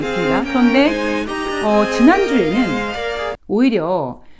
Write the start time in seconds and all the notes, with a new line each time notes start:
0.00 C4 G#4 F5
0.41 A#3 C#4 G5
0.48 A#4
0.82 G#3 D#4 C5 G#5
1.26 D#4 G4 D#5 A#5
1.49 D4
1.67 C4 G#4 G#5
2.08 A#3 A#4 G5
2.31 F5
2.53 G#3 C5
2.93 A#3 A#4 D5
3.17 G#4